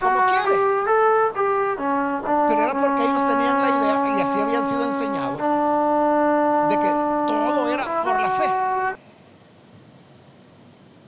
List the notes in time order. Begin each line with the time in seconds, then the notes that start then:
0.01 F#4
0.45 G4
0.86 A4
1.35 G4
1.78 C#4
2.26 D4
2.71 C#4
5.38 D4
7.85 E4
8.05 F#4